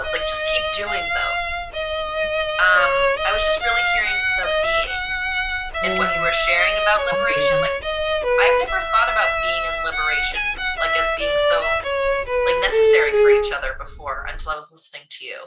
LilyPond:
\new Staff \with { instrumentName = "violin" } { \time 4/4 \tempo 4 = 142 dis''2 f''2 | dis''2~ dis''8 cis''4 dis''8~ | dis''8 f''4 fis''4 dis''8 e''8 fis''8~ | fis''4. e''2 dis''8~ |
dis''8 cis''2 dis''4 b'8~ | b'8 e''2. fis''8~ | fis''8 gis''8 fis''8 e''4 d''4 e''8 | cis''4 b'4 a'4 gis'4 | }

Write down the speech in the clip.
It's like just keep doing though. Um, I was just really hearing the being in what you Mhm. were sharing about liberation. Like I've never thought about being in liberation like as being so like necessary for each other before until I was listening to you.